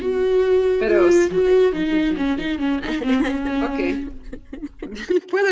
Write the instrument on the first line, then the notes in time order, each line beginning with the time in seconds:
viola
0.00 F#4
0.87 F4
1.30 F#4
1.72 D#4
2.16 C#4
2.38 D#4
2.58 C#4
2.84 D#4
3.02 C4
3.23 C#4